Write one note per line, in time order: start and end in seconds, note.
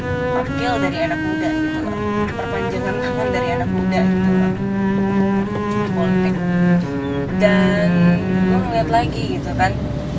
0.00 0.45 B3
0.47 0.92 C#4
0.92 1.83 D#4
1.83 2.29 G#3
2.30 2.72 A#3
2.72 3.63 B3
3.64 4.55 F#3
4.56 5.46 G3
5.46 5.88 G#3
5.88 6.34 F#3
6.37 6.82 F3
6.82 7.28 C#3
7.31 7.75 F#3
7.75 8.19 F3
8.19 8.64 F#3
8.64 9.10 D#3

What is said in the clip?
wakil dari anak muda gitu loh. Perpanjangan tangan dari anak muda gitu loh. Di politik. Dan gue ngeliat lagi gitu kan.